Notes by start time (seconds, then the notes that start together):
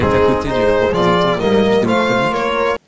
0.00 G#3 C4 D#4 G#4
0.45 D#4 G#4 C5
0.90 F3 F4 D5
1.39 G3 A#3 A#4 D#5
1.85 A3 F4 C5 F5
2.30 A#3 A#4 C#5